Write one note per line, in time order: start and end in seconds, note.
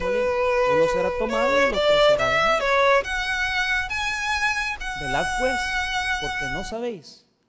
0.00 1.29 B4
1.29 1.72 C#5
1.73 2.17 D5
2.18 2.60 E5
2.60 3.03 C#5
3.04 3.89 F#5
3.89 4.76 G#5
4.80 6.72 F#5